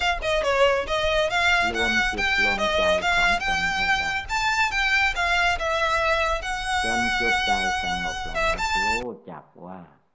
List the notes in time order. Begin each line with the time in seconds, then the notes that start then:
0.00 F5
0.22 D#5
0.43 C#5
0.87 D#5
1.30 F5
1.74 F#5
2.17 G5
2.58 D#5
3.01 F5
3.39 G5
4.29 A5
4.71 G5
5.15 F5
5.59 E5
6.41 F#5
8.34 E5
8.58 A5